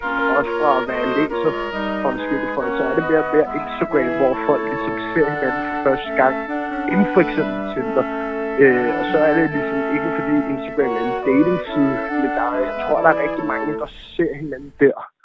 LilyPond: <<
  \new Staff \with { instrumentName = "flute" } { \time 4/4 \tempo 4 = 139 ais'4 cis''4 dis''4 cis''4 | dis''4 b'4 cis''4 dis''4 | e''2 cis''2 | fis''2 e''4 fis''4~ |
fis''4 e''2. | fis''2 e''2~ | e''4 fis''4 d''4 e''4 | fis''4 e''4 d''4 cis''4 | }
  \new Staff \with { instrumentName = "oboe" } { \time 4/4 f'4 ais'4 c''4 ais'4~ | ais'4 gis'4 fis'2 | e'4 gis'4 a'2~ | a'1 |
b'2 a'2~ | a'1~ | a'4 cis''4 b'4 a'4~ | a'4 b'4 a'8 gis'8 a'4 | }
  \new Staff \with { instrumentName = "clarinet" } { \time 4/4 cis'4 f'4 fis'4 f'4 | dis'2 cis'4 b4~ | b4 e'2. | d'2 cis'4 d'4~ |
d'2 cis'2 | d'2 cis'2~ | cis'4 fis'2 e'4 | d'4. b8 e'2 | }
  \new Staff \with { instrumentName = "bassoon" } { \time 4/4 ais2 a4 ais8 gis8 | g4 gis4 ais4 b4 | gis4 e4 a4 a,4 | d2 a4 d'8 cis'8 |
b8 a8 g4 a2 | d8 e8 fis8 d8 a2~ | a4 ais4 b4 cis'4 | d'4 gis4 e4 a4 | }
>>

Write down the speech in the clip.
også fra hvad jeg læser fra forskellige folk, så er det mere og mere Instagram, hvor folk ligesom ser hinanden for første gang, inden for eksempel Tinder. Øh, og så er det ligesom ikke fordi Instagram er en datingside, men der jeg tror, der er rigtig mange, der ser hinanden der,